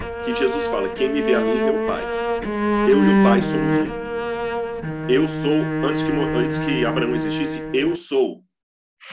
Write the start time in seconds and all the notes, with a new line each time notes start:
0.00 A#3
0.97 A3
1.94 A#3
2.45 G#3
2.90 G3
3.38 D#3
3.86 A#3
4.83 D#3